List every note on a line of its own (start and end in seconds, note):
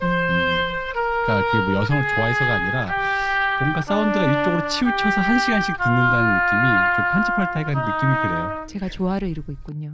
0.00 0.95 C5
0.95 1.89 A#4
1.89 2.86 G#4
2.88 3.84 G4
3.87 4.83 D4
4.83 5.78 G4
5.78 7.72 F4
7.72 8.69 D#4